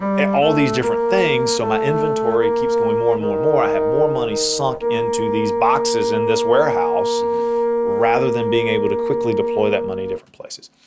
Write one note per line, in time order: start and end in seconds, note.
0.00 0.40 G3
0.40 0.80 A3
0.81 1.60 A#3
1.60 2.39 A3
2.39 3.19 A#3
3.19 4.79 D#3
4.79 10.18 A#3